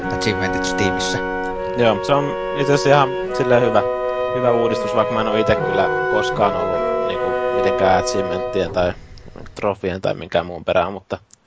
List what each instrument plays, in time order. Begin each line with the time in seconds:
0.00 double bass F#3, viola C#4, saxophone A#4, clarinet F#5
1.55 viola F#4, clarinet C#5
3.27 double bass B3, saxophone B4, clarinet D#5
4.42 double bass A#3
4.79 double bass G#3, viola G#4
5.21 clarinet E5
5.58 double bass D#3, viola F#4, clarinet F#5
6.35 double bass G#3, viola G#4, clarinet E5
6.73 double bass A#3, viola F#4
7.12 double bass B3, clarinet D#5